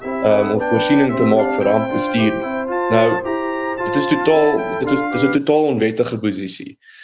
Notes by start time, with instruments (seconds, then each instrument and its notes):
0.00 tuba C4, trombone E4, horn G4, trumpet E5
0.29 horn A4, trumpet F#5
0.53 tuba B3, trombone D4, horn B4
0.59 trumpet G5
1.08 trombone C4, tuba C4, horn G4, trumpet E5
1.35 trombone D4, trumpet F5
1.60 trombone E4, horn C5, trumpet G5
1.89 tuba D4, trombone F4
2.17 tuba E4, trombone G4
2.42 tuba C4, trombone E4
2.67 trombone F4, tuba F4, trumpet A5
3.23 tuba E4, trombone G4, trumpet A#5
3.77 tuba F4, trombone F4, trumpet A5
4.29 tuba C#4, trombone E4, horn A4
4.57 trumpet G5
4.83 tuba D4, trombone F4, trumpet F5
5.11 trombone G4, horn B4